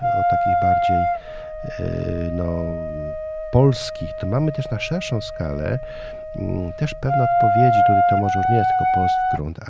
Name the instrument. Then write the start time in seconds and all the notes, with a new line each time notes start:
flute
0.00 F5
1.16 D#5
7.06 F5
8.19 F#5